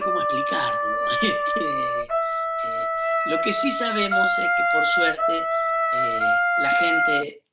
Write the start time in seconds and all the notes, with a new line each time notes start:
0.00 D5
2.09 E5
4.10 F5
5.17 E5
6.20 F5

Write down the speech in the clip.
cómo explicarlo. Este, lo que sí sabemos es que por suerte la gente